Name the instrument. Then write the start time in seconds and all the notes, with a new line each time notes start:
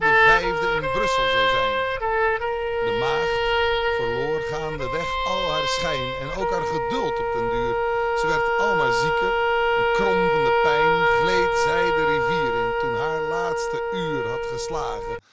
oboe
0.00 A4
0.41 A#4
0.82 C5
2.00 A4
2.40 A#4
4.79 C5
6.39 A#4